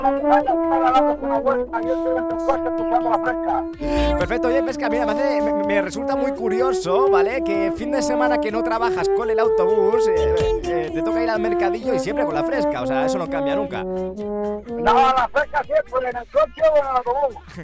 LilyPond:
\new Staff \with { instrumentName = "horn" } { \time 4/4 \tempo 4 = 127 cis'8 d'8 e'4 d'8 cis'8 b8 e'8~ | e'1 | d'4 e'4 d'2~ | d'8 cis'4 fis'4 g'4 e'8~ |
e'8 d'4. e'8 fis'8 g'8 a'8~ | a'2~ a'8 f'8 e'4 | f'4 c'8 d'8 e'8 d'8 c'4 | cis'4 fis4 gis4 ais4 | }